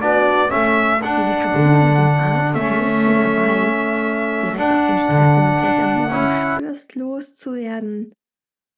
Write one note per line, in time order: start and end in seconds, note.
0.00 0.51 B3
0.00 0.48 D4
0.00 0.51 F#4
0.00 0.50 D5
0.48 1.02 A3
0.48 0.99 C#4
0.48 6.60 A4
0.48 1.01 E5
1.02 1.53 D4
1.02 2.57 D4
1.02 2.54 F#5
1.54 2.53 D3
2.53 4.57 A3
2.53 4.57 C#4
2.53 4.57 E5
4.57 6.09 D4
4.57 5.08 D4
4.57 6.60 F#5
5.09 5.60 D3
5.60 6.09 D4
6.09 6.59 C#4
6.09 6.60 E4